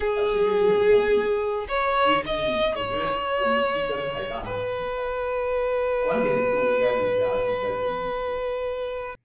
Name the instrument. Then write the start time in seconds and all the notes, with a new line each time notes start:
violin
0.00 G#4
1.68 C#5
2.26 D#5
2.75 C#5
4.45 B4